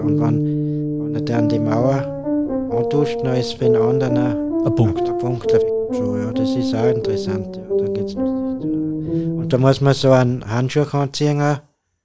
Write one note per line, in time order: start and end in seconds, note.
0.00 1.33 D3
1.33 1.79 D4
1.80 2.23 C#4
2.23 2.46 D4
2.48 2.69 C4
2.69 3.60 A#3
3.61 4.06 A3
4.07 4.50 D4
4.50 4.95 E4
4.95 5.41 F4
5.44 5.89 A3
5.89 6.33 B3
6.33 6.79 C4
6.79 7.01 A3
7.02 7.25 G3
7.25 7.68 F#3
7.68 8.13 G3
8.16 8.59 C4
8.59 9.05 D#3
9.06 9.52 E3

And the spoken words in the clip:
Und wenn, wenn er dann die Mauer antuscht, dann ist für den anderen ein, Ein Punkt. ein Punkt. Und so, ja, das ist auch interessant, ja. Da geht's lustig zu. Ja. Und da muss man so einen Handschuh anziehen, auch,